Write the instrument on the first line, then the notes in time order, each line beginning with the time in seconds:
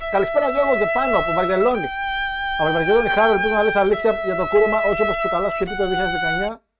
violin
0.00 E5
1.74 G5
3.92 E5
5.66 F#5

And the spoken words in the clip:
Καλησπέρα Γιώργο και πάνω από Βαργελόνη. Από την Βαργελόνη, Χάρο, ελπίζω να λες αλήθεια για το κούρεμα, όχι όπως Τσουκαλάς που είχε πει το 2019,